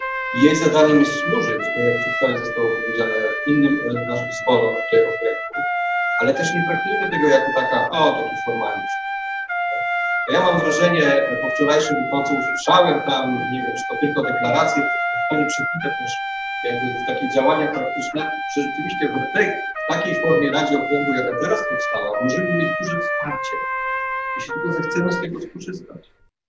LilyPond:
\new Staff \with { instrumentName = "trumpet" } { \time 4/4 \tempo 4 = 76 c''4 d''4 e''4 d''4~ | d''4 e''2 f''4 | g''4 a''4 g''2 | f''4 d''4 dis''4 f''4 |
g''2 f''2 | g''2~ g''8 f''8 g''4~ | g''4 dis''4 f''4 d''4 | dis''4 d''8 c''4. ais'4 | }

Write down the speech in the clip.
I jej zadaniem jest służyć, tak jak wczoraj zostało powiedziane, innym naszym zborom tutaj okręgu, ale też nie traktujmy tego jako taka, o, taki formalność. Bo ja mam wrażenie, po wczorajszym to, co usłyszałem tam, nie wiem, czy to tylko deklaracje, to zostanie przekute też jakby w takie działania praktyczne, że rzeczywiście w, tej, w takiej formie Radzie Okręgu, jaka teraz powstała, możemy mieć duże wsparcie, jeśli tylko zechcemy z tego skorzystać.